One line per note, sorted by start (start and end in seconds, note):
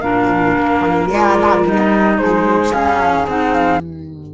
0.00 0.57 A#2
0.00 1.09 D4
0.00 2.17 A#4
0.00 1.08 F5
0.57 1.09 A#3
1.09 1.63 G#3
1.09 1.64 F4
1.09 1.65 D5
1.64 2.18 G3
1.64 2.72 D#4
1.64 2.18 D#5
2.18 2.72 G#3
2.18 3.80 G#4
2.18 2.72 C5
2.72 3.27 C#4
2.72 3.26 F5
3.27 3.80 C4
3.27 3.80 D#4
3.27 3.54 F#5
3.54 3.80 F5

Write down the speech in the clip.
en mi familia Dávila, hay mucha mm,